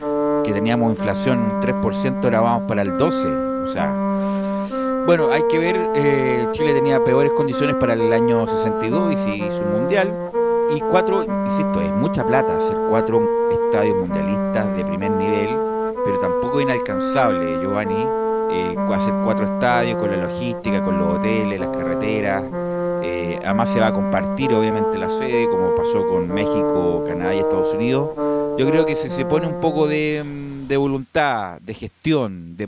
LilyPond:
\new Staff \with { instrumentName = "bassoon" } { \time 4/4 \tempo 4 = 64 d4 g2 c'4 | g4 c'8 ais8 a4 ais4 | c'8 ais8 a8 g8 f4 ais8 a8 | g4 a4 ais4 g4 |
a4 b4 c'4 a4 | g4 f4 g4 c4 | f4 g4 a4 ais4 | d4 dis4 d8 dis8 f4 | }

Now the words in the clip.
que teníamos inflación un 3%, ahora vamos para el 12%, o sea, bueno, hay que ver, eh, Chile tenía peores condiciones para el año 62 y se hizo un mundial. Y cuatro, insisto, es mucha plata hacer cuatro estadios mundialistas de primer nivel, pero tampoco inalcanzable, Giovanni, eh, hacer cuatro estadios con la logística, con los hoteles, las carreteras. eh, además se va a compartir obviamente la sede, como pasó con México, Canadá y Estados Unidos. Yo creo que si se pone un poco de, mm, de voluntad, de gestión, de